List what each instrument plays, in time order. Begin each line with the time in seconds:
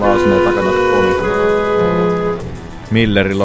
0.00 double bass G#3, horn B3, clarinet F4, oboe B4
0.59 horn A#3, clarinet F#4
1.19 double bass F#3, horn G#3, clarinet G#4
1.79 double bass F3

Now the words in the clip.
Lawson ja Takanori Komi. Millerillä